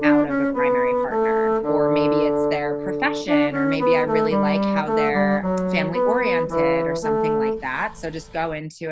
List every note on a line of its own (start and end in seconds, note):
0.00 0.27 D4
0.27 0.53 C#4
0.53 1.07 B3
1.09 1.62 A3
1.62 3.24 D3
3.27 3.51 D4
3.51 3.78 C#4
3.79 4.06 B3
4.06 4.29 A3
4.29 4.83 G3
4.85 5.12 A3
5.13 5.40 G3
5.42 5.92 F#3
5.92 6.46 B3
6.49 7.01 E3
7.01 7.55 A3